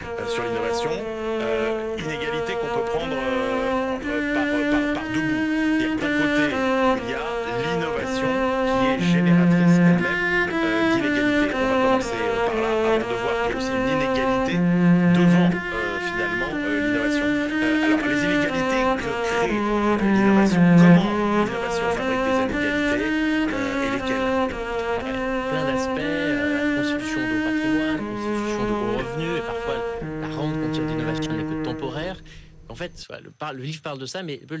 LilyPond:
\new Staff \with { instrumentName = "cello" } { \time 4/4 \tempo 4 = 60 ais4 a4 ais4 c'4 | d'4 dis'4 d'8 c'8 ais4 | c'4 f4 f'8 e'8 d'8 c'8 | ais8 a8 ais8 c'4 f4 f'8~ |
f'8 d'4 dis'8 d'8 c'8 ais8 gis8 | g8 f8 gis8 ais8 c'8 d'8 dis'8 cis'8 | c'8 ais8 c'4 d'4 dis'4 | gis4 ais4 dis2 | }